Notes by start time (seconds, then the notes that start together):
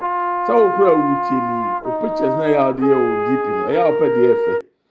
0.00 F4
1.83 D#4
2.81 G#4
3.71 A#4